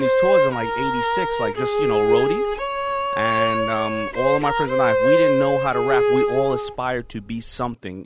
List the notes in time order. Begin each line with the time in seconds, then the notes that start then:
0.00 C5
0.51 A#4
1.55 G#4
2.57 C#5
4.14 C5
4.42 A#4
4.68 C5
5.70 G#4